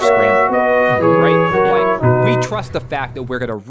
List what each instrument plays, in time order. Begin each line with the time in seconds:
0.00 tuba A#3, trombone F#4, horn C#5, trumpet E5
0.49 tuba B3, horn B4, trumpet D#5
0.98 tuba E3, trombone G#4, trumpet C#5
1.50 tuba F#3, trombone F#4, horn A#4
1.76 trombone E4
1.99 tuba B2, trombone D#4, horn F#4, trumpet B4